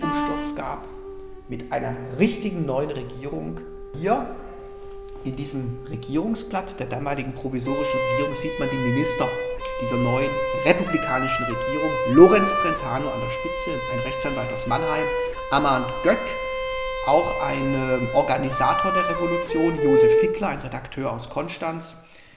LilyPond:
\new Staff \with { instrumentName = "viola" } { \time 4/4 \tempo 4 = 94 d'4 g'2.~ | g'1~ | g'1 | c''4 b'2 c''4~ |
c''4 e''4 c''4 d''4 | c''2. b'4 | c''1~ | c''4 d''4 c''8 ais'8 a'4 | }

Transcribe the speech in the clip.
Umsturz gab mit einer richtigen neuen Regierung. Hier in diesem Regierungsblatt der damaligen provisorischen Regierung sieht man die Minister dieser neuen republikanischen Regierung. Lorenz Brentano an der Spitze, ein Rechtsanwalt aus Mannheim, Amand Göck, auch ein ähm, Organisator der Revolution, Josef Fickler, ein Redakteur aus Konstanz,